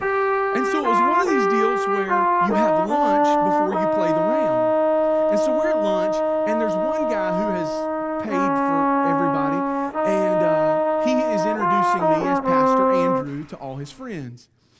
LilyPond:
\new Staff \with { instrumentName = "trombone" } { \time 4/4 \tempo 4 = 145 g'2 f'4 g'4~ | g'4 f'4 dis'4 d'4~ | d'4 dis'2.~ | dis'1~ |
dis'1 | cis'1 | dis'1 | f'4 dis'8 cis'8 c'2 | }